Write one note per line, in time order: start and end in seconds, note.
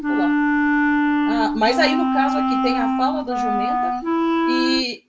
0.00 1.60 D4
1.64 3.24 C4
3.25 4.02 B3
4.02 4.82 E4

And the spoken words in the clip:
pular. Ah, mas aí, no caso aqui, tem a fala da jumenta, e